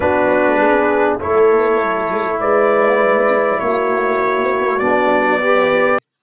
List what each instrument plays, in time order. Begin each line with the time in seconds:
0.00 tuba B3, trombone D4, horn F#4, trumpet B4
0.58 horn G#4
1.19 tuba A3, trombone E4, horn A4, trumpet C#5
2.40 tuba G#3, horn B4, trumpet D5
3.59 tuba A#3, horn F#4, trumpet C#5
4.78 tuba B3, trombone D4, trumpet D5
5.41 trombone G4, horn B4